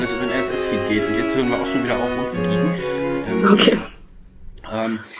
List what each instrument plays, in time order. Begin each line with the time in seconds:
0.00 cello A#3, viola F#4, violin C#5 F#5
0.27 violin E5
0.47 cello C4, violin G#4 D#5
0.92 cello C#4, viola E4, violin E5
1.40 cello A#3, viola C#4, violin F#4 F#5
1.64 violin E5
1.85 viola B3, cello B3, violin D#5
2.32 cello F3, violin G#4 C#5
2.59 viola G#3
2.77 cello C#3, viola C#4, violin F#4 B4
3.01 violin F4
3.24 cello F#3, violin F#4 A#4